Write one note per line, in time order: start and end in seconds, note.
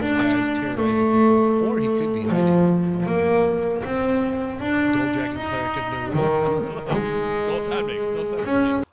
0.00 0.77 D4
0.77 2.30 A3
2.30 3.06 F3
3.06 3.83 A#3
3.84 4.60 C4
4.60 5.35 D4
5.35 6.12 D#4
6.13 6.90 D#3
6.92 8.44 G#3
8.44 8.83 C#4